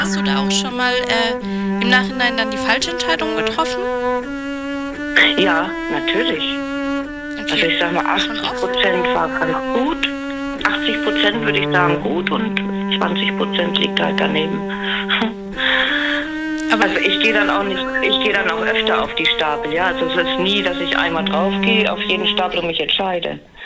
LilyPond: \new Staff \with { instrumentName = "cello" } { \time 4/4 \tempo 4 = 85 g4 b4 g4 c'4 | b8 a8 b4 cis'4 d'4 | e'4 cis'4 d'2 | b4 c'4 cis'4 d'4 |
d4 g2.~ | g2 c'8 d'8 dis'4 | d'4 c'4 a4 ais4 | c'4 cis'4 g4 gis4 | }